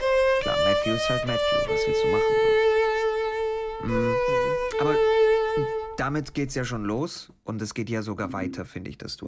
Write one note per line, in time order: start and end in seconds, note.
0.00 0.42 C5
0.42 0.83 D5
0.83 1.25 D#5
1.26 1.67 D5
1.67 3.87 A4
3.88 4.71 B4
4.71 5.97 A4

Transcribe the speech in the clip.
Klar, Matthew ist halt Matthew. Was willst du machen so? Mhm. Aber damit geht's ja schon los und es geht ja sogar weiter, finde ich, dass du